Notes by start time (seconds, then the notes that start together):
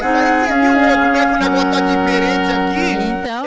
0.00 C4 D#4 G#4 F#5
0.47 C#4 F5
0.94 C#3
1.38 F#3 A#4 F#5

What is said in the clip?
Isso aí você viu, Rô, como é que o negócio tá diferente aqui? Então.